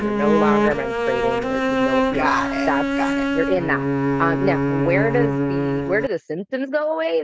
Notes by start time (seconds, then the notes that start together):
0.00 G#3
0.71 A#3
1.43 C4
2.16 C#4
3.57 C#3